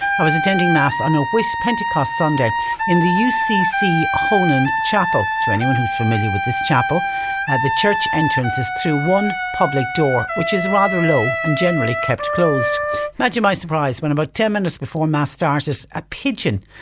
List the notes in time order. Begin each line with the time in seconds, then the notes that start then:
0.00 G5
0.88 A#5
2.78 A5
3.72 G5
4.64 A5
5.60 G5
7.47 A5
8.42 F#5
10.28 E5
12.18 D5